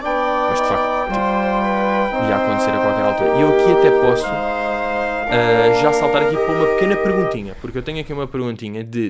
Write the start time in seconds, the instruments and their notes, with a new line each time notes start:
0.00 bassoon B3, trombone D4, viola D5, trumpet G5
0.54 trombone D#4
1.08 bassoon G3, trombone F4, viola C5
1.61 viola B4
2.09 bassoon C4, trombone D#4, viola C5
3.18 bassoon A#3, viola G4
4.19 viola C5, trumpet F5
4.25 bassoon G#3
5.27 bassoon A#3, trombone D4, viola A#4
6.31 bassoon D#3, trombone G4, trumpet D#5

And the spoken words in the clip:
Mas de facto, tipo, ia acontecer a qualquer altura. E eu aqui até posso uh, já saltar aqui para uma pequena perguntinha, porque eu tenho aqui uma perguntinha de